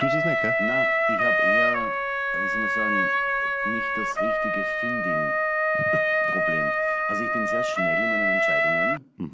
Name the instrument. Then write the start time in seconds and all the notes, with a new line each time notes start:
trumpet
0.00 E5
1.18 D#5
1.73 C#5
4.16 D#5
7.75 E5